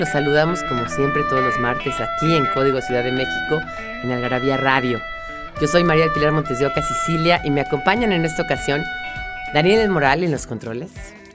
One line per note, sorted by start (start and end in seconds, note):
0.00 0.43 F#5
0.43 0.89 E5
0.89 1.81 D5
1.85 2.76 E5
2.76 3.66 F#5
3.66 5.50 E5
5.54 6.44 D5
6.44 7.36 E5
7.37 10.12 F#5